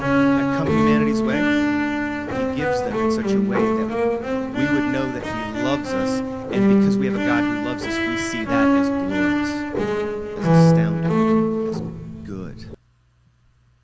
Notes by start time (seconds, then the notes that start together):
0.00 C#4
0.67 A3
1.31 D4
2.31 C4
2.58 B3
2.93 A3
3.22 G3
3.58 A3
3.90 A#3
4.22 C4
4.54 D4
5.23 D#4
5.54 D4
5.84 C4
6.52 G3
7.16 D4
7.83 E4
8.45 C#4
9.09 D4
9.78 G#3
10.43 E3
11.08 A3